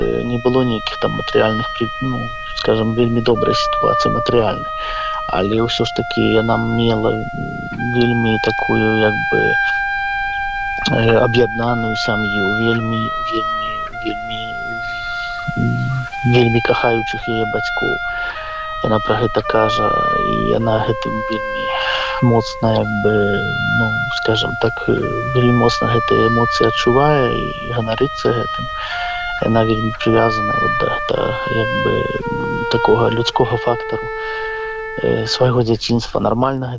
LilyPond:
\new Staff \with { instrumentName = "oboe" } { \time 4/4 \tempo 4 = 54 dis''2. d''4 | dis''4 f''2 g''4~ | g''2~ g''8 f''4 dis''8~ | dis''8 f''2 g''4 f''8~ |
f''8 dis''4 d''4 c''4.~ | c''8 f''2 d''4.~ | d''4 dis''4 f''8 dis''8 d''4 | c''4 ais'4 a'2 | }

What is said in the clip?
не было нейкіх там матэрыяльных ну скажем вельмі добрай сітуацыі матэрыяльнай. Але ўсё ж такі яна мела вельмі такую як бы аб'яднаную сям'ю вельмі вельмі вельмі вельмі кахаючых яе бацькоў яна пра гэта кажа і яна гэтым вельмі моцна як бы ну скажем так вельмі моцна гэтыя эмоцыі адчувае і ганарыцца гэтым. Яна вельмі прывязаная вот да гэта як бы такога людскога фактару свайго дзяцінства нармальнага